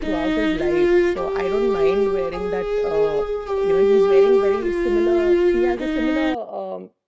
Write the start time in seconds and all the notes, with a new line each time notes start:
0.02 D#4
0.58 F4
1.16 G4
2.32 G#4
3.46 G4
4.62 F4
5.79 D#4